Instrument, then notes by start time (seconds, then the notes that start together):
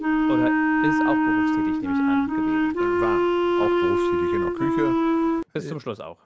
clarinet
0.00 D#4
1.81 C#4
2.26 D#4
2.74 F4
4.56 E4